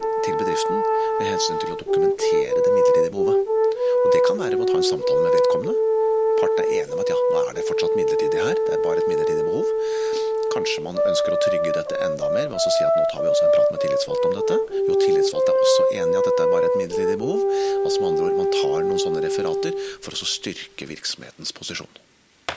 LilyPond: \new Staff \with { instrumentName = "horn" } { \time 4/4 \tempo 4 = 96 a'2. g'8 a'8 | b'4 g'8 a'8 b'4 fis'4 | b'4 a'2 b'4 | a'1~ |
a'4. d''4. cis''8 d''8 | e''4 d''4 cis''8 b'8 a'8 g'8~ | g'8 c''4 b'4. a'8 g'8~ | g'1 | }